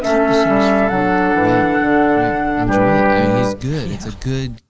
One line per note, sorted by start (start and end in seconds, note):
0.00 0.47 A3
0.00 0.90 C#4
0.00 2.66 A4
0.00 0.88 E5
0.48 0.90 G3
0.88 1.33 F#3
0.88 3.57 D4
0.88 2.65 F#5
1.33 1.77 E3
1.81 2.67 D3
2.66 3.55 G3
2.66 3.54 G4
2.66 3.58 B4